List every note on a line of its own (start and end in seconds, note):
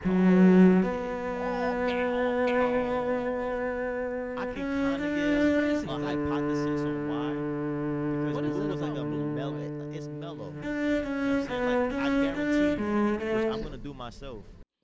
0.04 0.82 F#3
0.82 4.55 B3
4.56 4.98 C#4
4.98 5.84 D4
5.85 10.62 D3
10.62 11.03 D4
11.03 11.46 C#4
11.48 11.91 B3
11.91 12.33 C#4
12.35 12.77 D4
12.77 13.19 G#3
13.19 13.61 A3